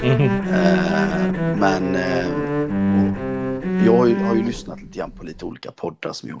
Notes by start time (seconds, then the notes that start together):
0.00 A3
0.20 G3
0.43 F#3
0.87 G3
1.11 F#3
1.36 E3
1.58 D3
1.79 C3
2.23 D3
2.69 G2
3.14 C3
3.64 F#3
4.06 G3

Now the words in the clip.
Eh, men eh, jag har ju, har ju lyssnat lite grann på lite olika poddar som jag har